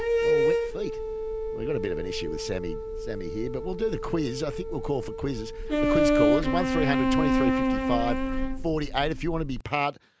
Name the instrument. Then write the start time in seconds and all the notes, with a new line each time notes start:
viola
0.00 A#4
0.70 A4
5.70 D4
6.43 C4